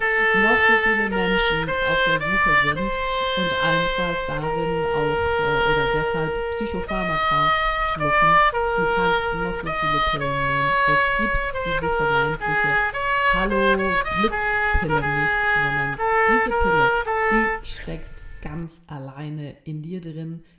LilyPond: \new Staff \with { instrumentName = "oboe" } { \time 4/4 \tempo 4 = 109 a'2 ais'4 c''4 | d''4 c''2. | ais'1~ | ais'8 dis''2 d''4 ais'8~ |
ais'4. dis''4 cis''4.~ | cis''4 c''8 ais'4 gis'4 cis''8~ | cis''8 c''8 cis''8 dis''8 gis'4 ais'16 gis'8.~ | gis'4 a'4 ais'4 a'4 | }